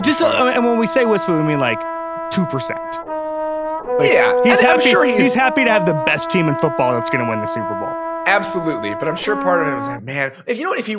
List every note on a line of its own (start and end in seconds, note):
0.00 3.06 E4
3.06 3.83 D#4
3.85 5.38 B3
5.40 6.14 D#4
6.14 9.22 E4
9.24 9.99 C#4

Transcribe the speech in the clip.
Just, a, and when we say wistful, we mean like two percent. Like, yeah, He's and I'm happy. sure he's, he's, happy to have the best team in football that's going to win the Super Bowl. absolutely. But I'm sure part of him is like, man, if you know, what, if you